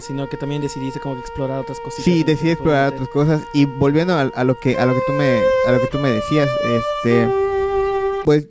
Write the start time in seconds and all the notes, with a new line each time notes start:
0.00 A#4
4.73 C5
5.92 D5
7.08 G4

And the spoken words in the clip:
sino que también decidiste como que explorar otras cositas. Sí, decidí explorar otras cosas y volviendo a, a lo que a lo que tú me a lo que tú me decías, este pues